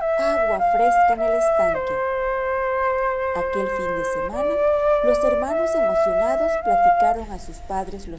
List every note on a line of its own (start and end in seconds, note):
0.00 0.57 E5
0.58 1.15 F5
1.17 1.74 E5
1.74 4.31 C5
4.31 5.46 D5
5.46 6.61 E5
6.61 7.18 F5